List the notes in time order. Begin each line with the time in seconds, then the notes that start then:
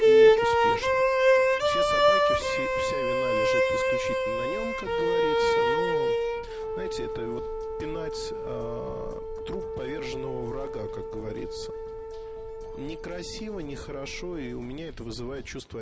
0.00 A4
0.37 A#4
0.81 C5
1.59 D5
2.41 C5
4.84 A#4
6.46 A4